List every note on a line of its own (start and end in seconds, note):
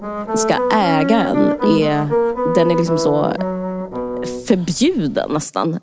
0.00 0.26 G#3
0.26 0.52 A3
0.53 0.79 B3
0.80 1.31 C#4
1.31 1.57 D4
1.58 1.79 B3
1.79 2.05 G#3
2.09 2.34 A#3
2.34 2.84 B3
2.84 3.36 E3
3.36 3.88 F#3
3.90 4.42 B2